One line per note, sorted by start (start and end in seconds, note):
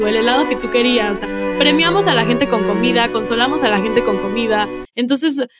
0.00 0.61 B3
0.00 0.60 D4
0.00 1.17 F#4
0.00 0.57 B4
0.60 1.21 A3
0.60 1.20 C#4
0.60 1.20 F#4
1.17 1.51 G3
1.17 1.81 D4
1.17 2.39 B4
1.17 1.81 B4
1.51 1.81 F#3
1.81 2.41 E3
1.81 2.41 G4
1.81 3.01 C#5
2.42 3.03 F#3
2.42 2.71 F#4
2.42 3.03 A#4
2.71 3.02 E4
3.01 4.85 B2
3.01 4.84 D4
3.01 4.85 F#4
3.01 4.83 B4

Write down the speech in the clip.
o el helado que tú querías. premiamos a la gente con comida, consolamos a la gente con comida. Entonces,